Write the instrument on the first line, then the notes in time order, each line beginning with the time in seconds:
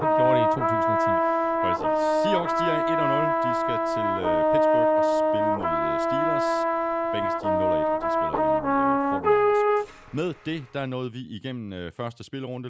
trombone
0.00 D#4
0.58 E4
1.82 D#4
2.44 E4
4.23 D#4
5.63 E4
7.43 D#4
8.01 E4
8.36 D#4
8.62 C#4
9.24 G#4